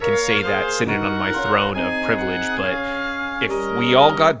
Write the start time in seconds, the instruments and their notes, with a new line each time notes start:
0.00 tuba A#3, trombone A#4, oboe C#5 F5
0.42 trombone G#4, oboe C5
0.86 tuba D#4, trombone F#4, oboe A#4 F#5
1.33 tuba C#4, trombone F4
1.73 tuba C4, trombone D#4, oboe G#4 G#5
2.17 oboe F#5
2.59 tuba C#4, trombone C#4, oboe F5
3.46 tuba G3, oboe A#4 D#5